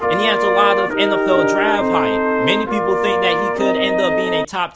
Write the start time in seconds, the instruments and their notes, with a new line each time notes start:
0.00 tuba A#3, trombone F4, horn A#4, trumpet D5
0.88 tuba D#4, trombone D#4, horn G4, trumpet A#4
1.34 tuba D4
1.77 tuba C4, horn A4, trumpet C5
2.65 tuba A#3, trombone F4, horn A#4, trumpet D5
3.57 tuba C4, trombone D#4, trumpet D#5
4.06 horn A4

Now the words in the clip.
and he has a lot of NFL draft hype. Many people think that he could end up being a top